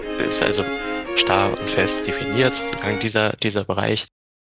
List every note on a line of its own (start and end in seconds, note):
0.00 0.54 C4
0.00 0.53 D#4
0.00 1.02 G#4
0.00 0.54 D#5
0.53 0.78 C#4
0.53 0.80 C#4
0.53 1.04 F5
0.78 1.05 C4
0.78 1.04 D#4
1.04 1.52 A#3
1.04 1.57 F4
1.04 1.55 A#4
1.04 1.53 C#5
1.52 2.03 C4
1.52 2.06 D#4
1.52 2.56 G#4
1.52 2.04 D#5
2.05 2.53 C#4
2.05 3.05 C#4
2.05 2.81 F5
2.53 3.04 A#3
2.53 3.05 A#4
2.81 3.05 F#5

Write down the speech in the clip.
ist also starr und fest definiert, sozusagen dieser, dieser Bereich.